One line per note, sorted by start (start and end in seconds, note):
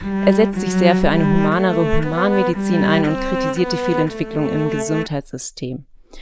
0.02 0.53 G3
0.55 1.02 F#3
1.02 1.53 G3
1.53 2.03 A3
2.03 2.54 B3
2.54 3.05 G3
3.06 3.56 C4
3.56 4.07 B3
4.08 5.07 A3